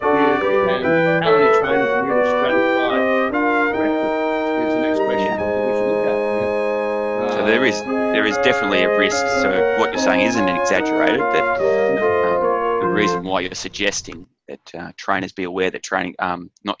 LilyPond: <<
  \new Staff \with { instrumentName = "trumpet" } { \time 4/4 \tempo 4 = 145 d''2 g''4 e''4 | fis''4 d''4 g''4 dis''4 | f''4 g''2. | ais''4 gis''2.~ |
gis''1 | f''4 dis''4 f''4 fis''4 | gis''2 fis''4 f''4 | dis''2 cis''4 c''4 | }
  \new Staff \with { instrumentName = "horn" } { \time 4/4 a'4 b'4 e''8 d''8 cis''8 b'8 | cis''4 b'2 c''4 | ais'1~ | ais'4 c''2.~ |
c''2. dis''4 | cis''4 c''4 cis''2 | c''4 cis''4 ais'4 cis''4~ | cis''4 c''4. ais'4 a'8 | }
  \new Staff \with { instrumentName = "trombone" } { \time 4/4 fis'4 g'4 b'4 a'4 | fis'2 g'2 | f'4 dis'2.~ | dis'1~ |
dis'2. gis'4~ | gis'2. ais'4 | dis'4 f'4 dis'4 f'4 | ais4 f'2. | }
  \new Staff \with { instrumentName = "tuba" } { \time 4/4 d'4 g8 fis8 e4 a4 | ais4 b4 e'4 c'4 | d'4 dis'2. | g4 gis2.~ |
gis2. c'4 | cis'4 gis4 cis'8 c'8 ais4 | c'4 cis'4 dis'4 ais4 | g4 a4 ais4 f4 | }
>>